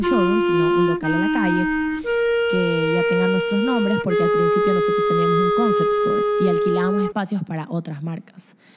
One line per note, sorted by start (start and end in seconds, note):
0.01 1.00 F4
1.00 2.02 D#4
2.03 4.06 A#4
4.06 7.11 G#4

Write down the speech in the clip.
showroom, sino un local en la calle, que ya tenga nuestros nombres? Porque al principio nosotros teníamos un concept store y alquilábamos espacios para otras marcas.